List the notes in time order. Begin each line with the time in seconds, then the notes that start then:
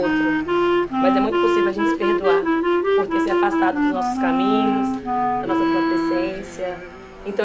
0.00 D#4
0.45 F4
0.89 C4
1.29 F4
1.75 E4
1.98 F4
2.21 G4
2.42 E4
2.61 F4
2.83 G4
3.08 E4
3.27 F4
3.48 E4
3.72 D4
3.92 B3
4.14 C4
5.02 B3
5.45 E4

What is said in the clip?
outro, mas é muito possível a gente se perdoar por ter se afastado dos nossos caminhos, nossa própria essência. Então